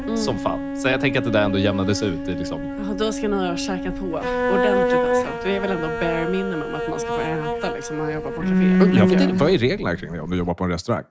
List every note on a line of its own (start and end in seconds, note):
0.00 4.21 C#4
4.21 5.24 B3
5.24 8.40 A#3
8.41 9.46 F#3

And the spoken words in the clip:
Mm. Som fan. Så jag tänker att det där ändå jämnades ut i liksom... Ja, då ska ni ha käkat på ordentligt alltså. Det är väl ändå bare minimum att man ska få äta liksom, när man jobbar på café. Jag vet tänker inte, vad är reglerna kring det om du jobbar på en restaurang?